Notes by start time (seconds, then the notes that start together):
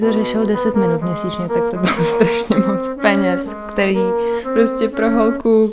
0.00 B2
0.53 B3
0.74 A#3
1.00 G#3
1.48 A#3
1.74 G#3
1.95 A#3
2.49 C4
2.96 C#4
3.45 G#3
3.93 A#3
4.43 C4
4.91 C#4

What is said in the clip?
to řešil 10 minut měsíčně, tak to bylo strašně moc peněz, který prostě pro holku,